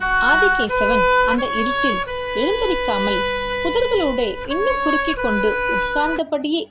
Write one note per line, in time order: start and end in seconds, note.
0.00 0.66 F#4
0.69 1.37 B4
1.37 2.06 C#5
2.06 4.48 B4
4.49 5.16 C#5
5.16 6.19 B4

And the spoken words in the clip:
ஆதிகேசவன் அந்த இருட்டில் எழுந்தரிக்காமல் புதர்களோடு இன்னும் குறுக்கிக் கொண்டு உட்கார்ந்தபடியே